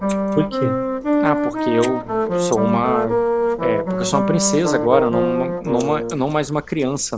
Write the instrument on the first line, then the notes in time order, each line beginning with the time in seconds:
bassoon
0.00 G3
0.50 C4
1.03 D4
1.53 D#4
2.07 A3
2.28 F3
2.55 G3
2.82 A3
3.08 A#3
3.57 E3
3.85 F#3
4.11 G3
4.62 D3
4.89 D#3
5.10 F3
5.64 A#2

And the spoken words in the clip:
Por quê? Ah, porque eu sou uma. É, porque eu sou uma princesa agora, não, não, não mais uma criança,